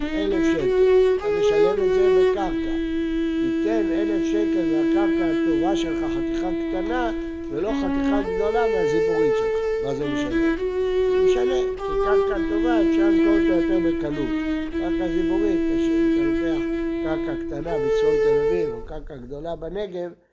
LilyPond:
\new Staff \with { instrumentName = "viola" } { \time 4/4 \tempo 4 = 102 dis'8 e'8 fis'4 gis'4 fis'4 | e'1~ | e'1~ | e'4 cis'4 a'2~ |
a'4 d'8 e'8 fis'2 | g'4 e'2. | dis'4 e'2.~ | e'2 a'2 | }